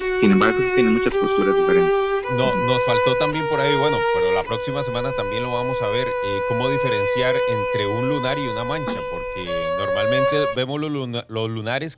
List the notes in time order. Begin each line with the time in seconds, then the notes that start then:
0.00 F#4
1.11 G4
2.23 B4
3.32 A#4
4.45 B4
9.46 C#5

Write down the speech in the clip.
Sin embargo, eso tiene muchas posturas diferentes. No, nos faltó también por ahí, bueno, pero la próxima semana también lo vamos a ver, eh, cómo diferenciar entre un lunar y una mancha, porque normalmente vemos los, lunares